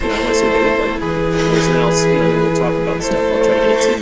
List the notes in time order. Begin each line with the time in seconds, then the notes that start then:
0.00 A3 E4 A4 C5
1.00 E3 G#4 B4
2.99 A3 A4 C5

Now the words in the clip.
You know, I want to see what they look like. Goes, and then I'll, you know, then we'll talk about stuff. I'll try to get a team